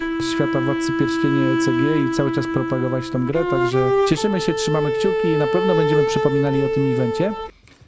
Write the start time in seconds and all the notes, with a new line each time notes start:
0.00 E4
3.34 F4
3.72 G4
4.15 A4